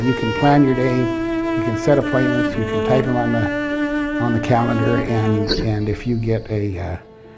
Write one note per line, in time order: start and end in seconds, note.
0.00 0.51 A#4
0.54 2.01 E4
2.01 2.52 D4
2.54 3.04 A3
3.04 4.55 D4
4.55 5.05 C#4
5.06 5.57 A3